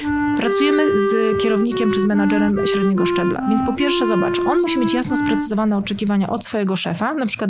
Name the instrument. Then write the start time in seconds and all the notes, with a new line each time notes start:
clarinet
0.00 D4
0.42 G4
1.67 F#4
2.09 D4
2.53 G4
2.93 F4
3.35 C4
3.76 F4
4.60 E4
5.05 D4